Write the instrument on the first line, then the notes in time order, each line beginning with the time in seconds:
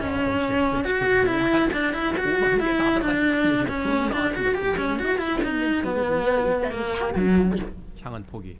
cello
0.00 C#4
0.84 F#4
1.26 E4
1.73 D4
1.93 E4
2.17 F#4
2.59 E4
3.01 D4
3.68 C#4
4.12 D4
4.35 F#4
4.54 G4
4.77 C#4
4.99 F#4
5.18 E4
5.43 D#4
5.83 B3
6.70 A#3
7.15 F#3